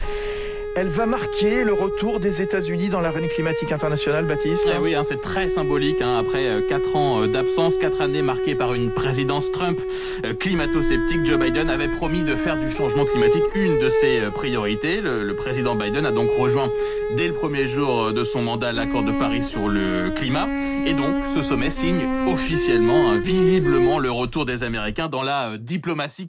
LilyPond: \new Staff \with { instrumentName = "viola" } { \time 4/4 \tempo 4 = 80 gis'1 | ais'4 gis'2 fis'4~ | fis'1~ | fis'2 e'2 |
dis'4 gis'4 a'4 gis'4~ | gis'1~ | gis'4 cis'4 dis'4 cis'4~ | cis'4 c'4 f'4 fis'8 f'8 | }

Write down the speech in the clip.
Elle va marquer le retour des États-Unis dans l'arène climatique internationale, Baptiste. Eh oui, hein, c'est très symbolique. Hein, après euh, quatre ans euh, d'absence, quatre années marquées par une présidence Trump euh, climato-sceptique, Joe Biden avait promis de faire du changement climatique une de ses priorités. Le, le, président Biden a donc rejoint dès le premier jour de son mandat l'accord de Paris sur le climat. Et donc, ce sommet signe officiellement, hein, visiblement, le retour des Américains dans la diplomatie